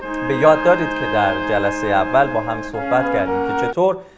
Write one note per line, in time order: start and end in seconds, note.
0.00 2.74 G#3
0.00 2.74 D#4
0.00 2.73 C5
0.00 2.73 G#5
2.73 2.99 C#4
2.73 3.73 C#4
2.73 3.22 G#4
2.73 3.22 F5
3.00 3.25 B3
3.24 3.73 A#3
3.24 3.73 A#4
3.24 3.73 F#5